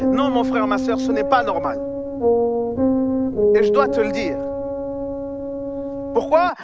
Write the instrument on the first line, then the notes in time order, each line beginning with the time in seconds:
tuba
0.00 C4
1.09 C#4
2.20 A#3
2.76 C4
3.35 G#3
3.85 C#4